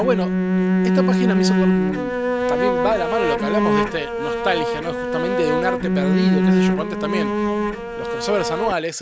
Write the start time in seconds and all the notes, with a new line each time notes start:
0.00 F#3
1.94 B3
2.92 A#3
3.39 G#3
3.88 A#3
4.83 B3
5.81 F#3
6.77 G#3
7.73 A#3